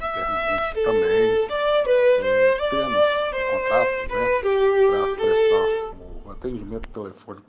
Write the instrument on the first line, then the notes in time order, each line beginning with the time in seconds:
violin
0.00 E5
0.74 A4
1.48 D5
1.86 B4
2.21 C5
2.58 D5
3.32 C5
4.09 B4
4.43 G4
5.18 A4